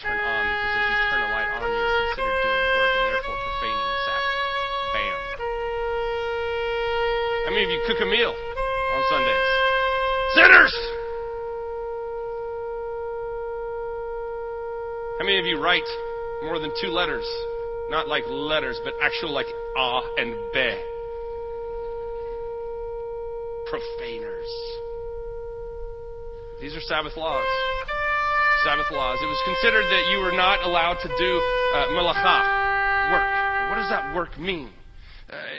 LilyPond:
\new Staff \with { instrumentName = "oboe" } { \time 4/4 \tempo 4 = 56 gis'4. ais'8 c''4 cis''4~ | cis''4 ais'2. | c''2 ais'2~ | ais'1~ |
ais'1~ | ais'1~ | ais'4. c''8 d''4 c''4~ | c''4 b'4 g'2 | }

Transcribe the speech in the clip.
turn on because as you turn a light on, you are considered doing work and therefore profaning the Sabbath. Bam. How many of you cook a meal on Sundays? Sinners! How many of you write more than two letters? Not like letters, but actual like ah and be. Profaners. These are Sabbath laws. Sabbath laws. It was considered that you were not allowed to do uh, work. And what does that work mean? Uh,